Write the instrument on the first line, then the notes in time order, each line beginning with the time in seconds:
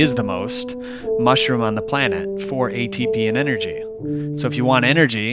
tuba
0.00 B3
1.02 A3
2.01 G3
3.00 A3
4.00 D3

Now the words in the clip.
is the most mushroom on the planet for ATP and energy. So if you want energy,